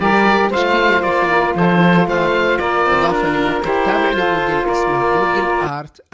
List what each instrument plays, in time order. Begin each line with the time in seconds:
0.00 cello G3, saxophone G4 A#4, oboe D5
0.49 saxophone F4 C5, oboe F5
0.56 cello A3
1.02 cello A#3, oboe D5
1.29 saxophone A#4
1.55 cello F3, saxophone A4, oboe C5
2.06 cello A3, saxophone C5, oboe F5
2.58 cello A#3, saxophone A#4, oboe D5
2.85 cello C4
3.09 cello D4, oboe A#4
3.62 cello E4, saxophone G4, oboe C5
4.14 cello F4, saxophone F4 A4
4.63 cello A#3, saxophone A#4, oboe D5